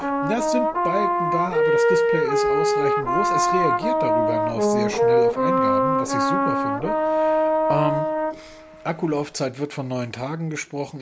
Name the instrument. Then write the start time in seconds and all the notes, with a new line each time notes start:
trombone
0.00 C#4
0.37 D#4
0.74 F4
1.52 A#4
2.27 G#4
3.05 F4
3.80 D#4
4.54 G#3
4.95 A#3
5.33 C4
6.06 C#4
6.83 D#4